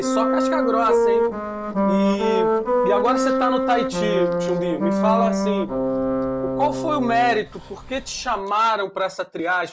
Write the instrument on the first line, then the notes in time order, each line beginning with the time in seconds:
bassoon
0.00 C4
0.86 A#3
1.30 G#3
1.74 G3
2.18 A3
2.64 B3
3.04 C4
3.92 F3
4.79 G3
5.67 C3